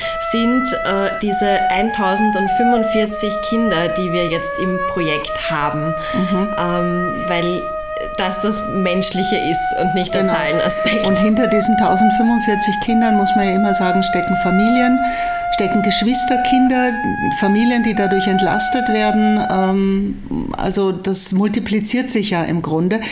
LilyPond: \new Staff \with { instrumentName = "flute" } { \time 4/4 \tempo 4 = 97 e''2 fis''4 gis''4 | fis''8 e''8 dis''2 cis''4~ | cis''8 dis''16 e''16 dis''2.~ | dis''2~ dis''8. fis''4~ fis''16~ |
fis''16 e''8 dis''4. e''8 fis''4 gis''16~ | gis''8. fis''4 f''2~ f''16~ | f''2 fis''4 gis''4~ | gis''4 fis''2. | }